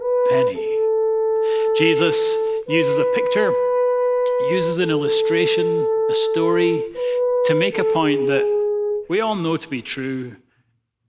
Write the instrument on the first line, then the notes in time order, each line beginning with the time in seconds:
horn
0.00 B4
0.55 A4
2.66 B4
4.80 A4
6.94 B4
7.73 A4
7.99 G#4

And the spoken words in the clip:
penny. Jesus uses a picture, uses an illustration, a story to make a point that we all know to be true